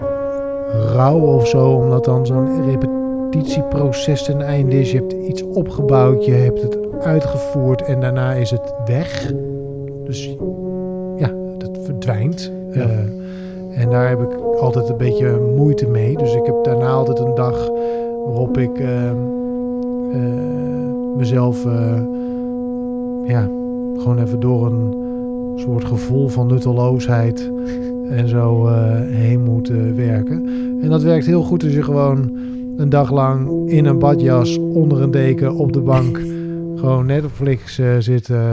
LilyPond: \new Staff \with { instrumentName = "tuba" } { \time 4/4 \tempo 4 = 52 cis'4 ais4 c'4 cis'4 | fis4 gis4 cis'2 | cis4 fis2. | b8 ais8 gis4 ais2 |
b1~ | b1~ | b1~ | b4 e2. | }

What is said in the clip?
rouw of zo, omdat dan zo'n repetitieproces ten einde is. Je hebt iets opgebouwd, je hebt het uitgevoerd en daarna is het weg. Dus ja, het verdwijnt. Ja. Eh, en daar heb ik altijd een beetje moeite mee. Dus ik heb daarna altijd een dag waarop ik ehm, eh, mezelf eh, ja, gewoon even door een soort gevoel van nutteloosheid en zo eh, heen moet werken. En dat werkt heel goed als je gewoon een dag lang in een badjas onder een deken op de bank gewoon Netflix zit